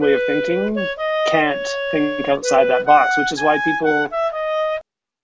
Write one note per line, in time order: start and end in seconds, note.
0.00 0.72 B4
0.75 0.97 C#5
0.97 1.44 D#5
1.44 2.40 C#5
2.42 2.85 B4
2.85 3.33 F#5
3.36 3.83 G#5
3.83 4.07 F#5
4.10 4.31 E5
4.31 4.79 D#5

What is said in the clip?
way of thinking can't think outside that box, which is why people.